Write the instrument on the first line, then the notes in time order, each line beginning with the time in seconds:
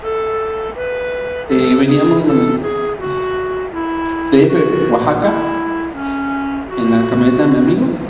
clarinet
0.02 A4
0.75 B4
1.47 A4
1.85 G#4
2.24 A4
2.59 G#4
2.98 F#4
3.70 E4
4.45 F#4
5.19 E4
5.93 C#4
6.67 F#4